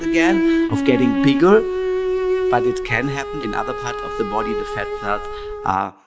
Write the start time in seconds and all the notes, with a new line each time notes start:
0.00 E4
0.70 C#4
1.44 F#4
2.87 G#4